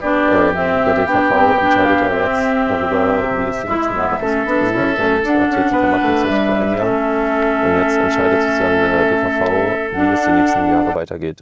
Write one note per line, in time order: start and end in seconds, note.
0.00 0.54 B3
0.00 0.53 D4
0.00 3.65 G4
0.00 0.53 D5
0.53 1.05 C4
0.53 1.06 C4
0.53 1.06 E5
1.06 2.10 B3
1.06 1.32 D4
1.06 1.83 G5
1.32 1.58 C4
1.61 2.10 D4
1.83 2.09 F5
2.09 3.14 C4
2.09 3.66 C4
2.09 5.22 E5
3.15 3.66 C3
3.66 4.18 G#3
3.66 3.93 E4
3.66 4.19 E4
3.93 4.19 B3
4.19 4.45 A3
4.19 4.46 C#4
4.19 5.72 A4
4.45 4.71 B3
4.45 4.70 D4
4.70 4.97 C#4
4.70 4.94 E4
4.94 5.23 A3
4.94 5.20 C#4
5.23 5.49 D4
5.23 6.79 D4
5.23 6.25 F#5
5.49 5.71 C#4
5.71 5.97 B3
5.71 6.76 B4
6.02 6.28 A3
6.25 6.80 G3
6.25 9.90 E5
6.78 9.93 A3
6.78 9.92 C#4
6.78 10.95 A4
9.91 10.95 D4
9.91 10.95 F#5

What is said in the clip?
ähm, der DVV entscheidet ja jetzt darüber, wie es die nächsten Jahre aussieht. Mhm. Spontent hat jetzt die Vermarktungsrechte für ein Jahr und jetzt entscheidet sozusagen der DVV, wie es die nächsten Jahre weitergeht.